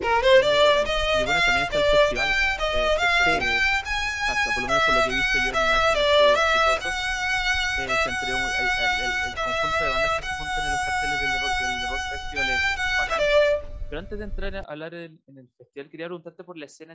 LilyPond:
\new Staff \with { instrumentName = "violin" } { \time 4/4 \tempo 4 = 141 ais'8 c''8 d''4 dis''4 f''4 | d''4 g''4 dis''4 f''4 | g''4 gis''2 e''4 | fis''4 e''4 d''4 e''4 |
fis''2~ fis''8 e''8 fis''4~ | fis''2 e''2 | fis''1~ | fis''4 g''4 fis''8. e''16 d''4 | }